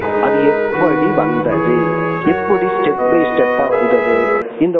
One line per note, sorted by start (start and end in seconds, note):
0.00 0.73 G#3
0.00 0.72 D#4
0.00 0.35 G#4
0.00 1.48 B4
0.35 0.71 A#4
0.71 1.47 D#3
0.71 1.46 F#4
0.71 2.20 B4
1.48 2.22 E3
1.48 2.23 G#4
1.48 2.96 C#5
2.23 2.98 F#3
2.23 3.70 F#4
2.23 2.97 A#4
2.97 3.69 B3
2.97 4.42 B4
2.97 3.71 D#5
3.69 4.06 A#3
3.69 4.42 G#4
3.69 4.42 E5
4.10 4.42 G#3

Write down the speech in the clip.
அது எப்படி வந்தது? எப்படி ஸ்டெப் பை ஸ்டெப்பா வந்தது? இந்த